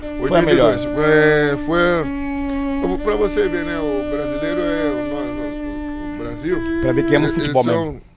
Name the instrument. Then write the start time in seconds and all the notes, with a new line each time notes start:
viola
0.00 D4
2.00 C#4
2.98 D4
6.50 E4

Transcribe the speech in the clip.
Foi a melhor. 82. É, foi. Pra- Pra você ver, né? O brasileiro é. O, o Brasil. Pra ver quem ama eles futebol são- mesmo.